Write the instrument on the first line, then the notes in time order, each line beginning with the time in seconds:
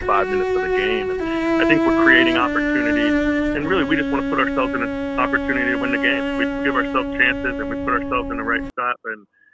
cello
0.01 F#4
1.19 E4
2.39 D4
3.61 C#4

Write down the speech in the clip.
five minutes of the game. And I think we're creating opportunities, and really we just want to put ourselves in an opportunity to win the game. We give ourselves chances, and we put ourselves in the right spot and